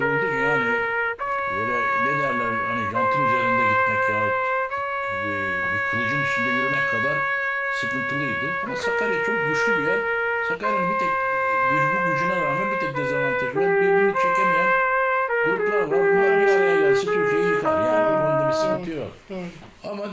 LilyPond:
\new Staff \with { instrumentName = "trumpet" } { \time 4/4 \tempo 4 = 102 ais'2 cis''2~ | cis''4 c''2. | cis''1~ | cis''2~ cis''8. b'16 ais'4~ |
ais'2 c''2~ | c''2 b'4 g'4 | c''2 ais'8 gis'8 g'4~ | g'4 gis'4 dis'2 | }